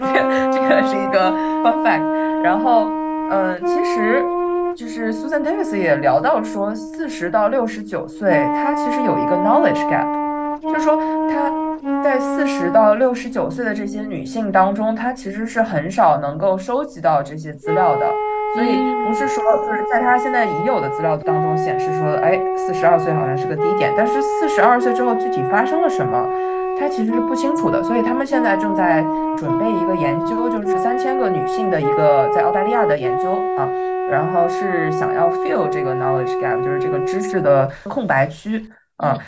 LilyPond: \new Staff \with { instrumentName = "saxophone" } { \time 4/4 \tempo 4 = 51 c'4 dis'2 f'4 | dis'2. d'4~ | d'4 dis'4 cis'4 c'4~ | c'2. gis'4~ |
gis'2 fis'2 | gis'4 fis'2 e'4 | dis'4 e'4 fis'4 gis'4 | fis'1 | }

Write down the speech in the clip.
这 这个是一个 fun fact。然后，嗯，其实。就是 Susan Davis 也聊到说，四十到六十九岁，她其实有一个 knowledge gap，就是说她在四十到六十九岁的这些女性当中，她其实是很少能够收集到这些资料的。所以不是说就是在她现在已有的资料当中显示说，哎，四十二岁好像是个低点，但是四十二岁之后具体发生了什么？他其实是不清楚的，所以他们现在正在准备一个研究，就是三千个女性的一个在澳大利亚的研究啊，然后是想要 fill 这个 knowledge gap，就是这个知识的空白区啊。